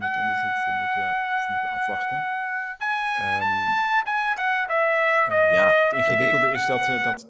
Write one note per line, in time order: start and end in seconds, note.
0.00 2.80 F#5
2.80 3.41 G#5
3.41 4.03 A5
4.05 4.36 G#5
4.37 4.68 F#5
4.68 5.30 E5
5.30 5.92 D#5
5.92 6.54 E5
6.54 7.16 F#5